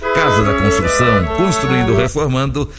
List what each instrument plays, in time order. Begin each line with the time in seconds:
0.01 bassoon E4, clarinet G#4, oboe B4, flute E5
0.24 bassoon D#4
0.39 bassoon C#4, oboe C#5
0.63 clarinet A4
0.81 bassoon G#3, clarinet B4, oboe D5
1.22 bassoon A3, clarinet A4, oboe C#5
1.65 bassoon F#3, flute F#5
1.85 clarinet G4
1.91 flute E5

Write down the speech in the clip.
Casa da Construção, construindo, reformando.